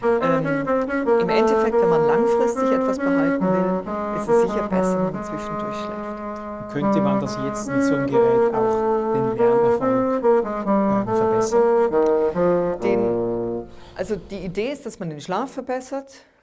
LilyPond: \new Staff \with { instrumentName = "bassoon" } { \time 4/4 \tempo 4 = 141 ais8 c'8 cis'8 c'8 cis'8 ais8 a4 | ais2 c'4 cis'4 | fis4 gis4 ais8 gis8 fis4 | gis1 |
g4 gis4 cis'4 ais4 | a2 ais4 c'4 | ais8 gis8 g4 a4 ais4 | dis4 f4 ais,2 | }